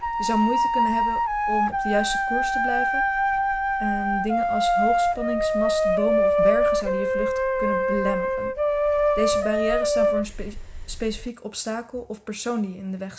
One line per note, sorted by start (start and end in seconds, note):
0.00 1.26 A#5
1.26 1.69 G#5
1.71 4.28 G5
4.28 5.14 F5
5.15 5.96 D#5
5.96 6.82 D5
6.84 8.56 C5
8.56 9.41 D5
9.41 9.82 D#5
9.82 10.25 D5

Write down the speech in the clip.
Je zou moeite kunnen hebben om op de juiste koers te blijven. En dingen als hoogspanningsmasten, bomen of bergen zouden je vlucht kunnen belemmeren. Deze barrières staan voor een spe- specifiek obstakel of persoon die je in de weg